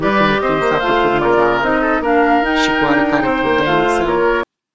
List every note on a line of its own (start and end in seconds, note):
0.00 0.40 G3
0.00 0.80 G4
0.00 0.42 B4
0.00 0.40 D5
0.40 0.60 C4
0.40 1.22 C5
0.40 0.79 D#5
0.60 0.80 A#3
0.79 1.22 A3
0.79 1.62 F4
0.79 1.19 F5
1.19 1.61 A#3
1.19 1.81 A#4
1.19 1.60 D5
1.61 2.00 C4
1.61 2.02 D#4
1.61 2.03 D#5
1.81 2.01 A4
2.00 2.40 A#3
2.00 2.43 D4
2.00 3.22 A#4
2.00 2.44 F5
2.40 2.81 D#4
2.40 3.64 D#4
2.40 3.65 G5
2.83 3.24 D4
3.22 3.43 C4
3.22 4.03 C5
3.43 3.63 A#3
3.65 4.04 A3
3.65 4.43 F4
3.65 4.05 F5
4.04 4.43 A#3
4.04 4.43 A#4
4.04 4.43 C#5